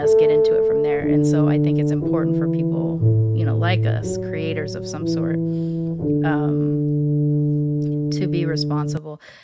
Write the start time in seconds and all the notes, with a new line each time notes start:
0.00 A3
1.00 D3
2.01 E3
3.00 A2
4.02 F#3
4.99 E3
6.00 D3